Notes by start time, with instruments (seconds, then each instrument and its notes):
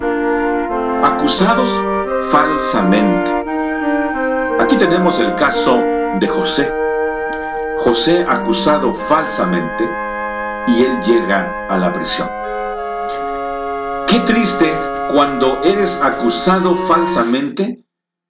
0.00 bassoon A#3, clarinet D4, flute F4 A#4
0.68 bassoon A3, clarinet C4, flute C5
1.36 bassoon G3, clarinet G4, flute A#4 D5
2.03 bassoon C4, flute D#5
2.09 flute C5
2.74 bassoon D4, clarinet F4, flute A#4 F5
3.44 clarinet D#4, bassoon D#4, flute G5
3.80 bassoon D4
4.12 bassoon C4, flute C5
4.48 bassoon A#3
4.82 bassoon G#3, flute F5
5.51 bassoon A#3, clarinet D4, flute A#4
6.21 bassoon D#3, clarinet D#4, flute G5
8.28 bassoon G3, flute A#5
8.95 bassoon G#3, flute C5 G#5
12.07 flute F#5
12.41 clarinet G#4
12.75 flute C#5 F5
13.12 bassoon C#3
16.55 bassoon F#3, clarinet F#4, flute A#5
16.90 clarinet F4